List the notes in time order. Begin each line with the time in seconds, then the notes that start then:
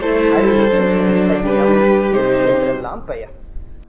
0.00 A3 E4 A4 C5
0.35 G3
0.70 F#3 D4
1.41 G3 G4 B4
2.10 C3 D#4 C5